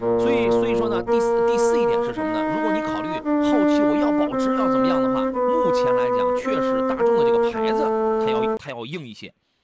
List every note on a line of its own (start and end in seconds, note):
0.00 1.03 A#2
1.06 2.13 A#3
2.15 3.22 D#4
3.23 4.30 D4
4.30 5.33 C4
5.33 6.40 B3
6.43 6.97 C4
6.97 7.51 A#3
7.52 8.57 A3